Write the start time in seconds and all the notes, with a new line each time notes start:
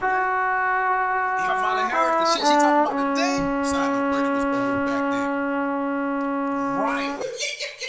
0.01 F#4
1.92 E4
2.40 D4
2.89 C#4